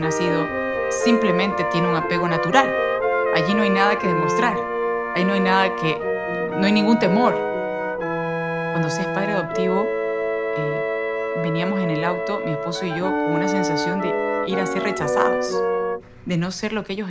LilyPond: <<
  \new Staff \with { instrumentName = "trumpet" } { \time 4/4 \tempo 4 = 120 dis''2. d''4 | c''8 d''8 dis''4 f''8 dis''8 d''4 | c''4 d''2. | dis''4 fis''2. |
gis''2. e''4~ | e''1~ | e''4. fis''16 g''16 fis''2 | e''4 fis''8 e''8 d''4 cis''4 | }
  \new Staff \with { instrumentName = "horn" } { \time 4/4 ais'4 c''2 ais'4 | a'8 b'8 c''2 ais'4 | a'4 ais'2.~ | ais'2 b'2~ |
b'2. cis''4~ | cis''1~ | cis''2 a'2 | b'4 fis'2. | }
  \new Staff \with { instrumentName = "trombone" } { \time 4/4 g'2 f'2~ | f'4 g'4 f'2~ | f'1 | ais4 dis'2. |
e'1~ | e'1~ | e'2 d'2~ | d'4 cis'4 b4 ais4 | }
  \new Staff \with { instrumentName = "tuba" } { \time 4/4 dis'8 d'8 c'8 ais8 a4 ais4 | f'4 c'8 ais8 a4 ais4 | f4 ais2. | fis8 f8 dis4 gis4 fis4 |
e2. a4~ | a1~ | a2 d'2 | gis4 ais4 b4 fis4 | }
>>